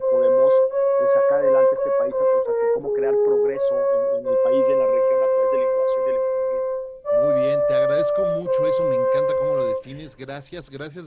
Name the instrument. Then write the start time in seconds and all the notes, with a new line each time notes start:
horn
0.00 C5
0.70 C#5
1.40 C5
1.75 C#5
2.11 C5
2.45 A#4
2.83 G#4
3.53 C#5
4.24 C5
7.04 D5
8.45 C5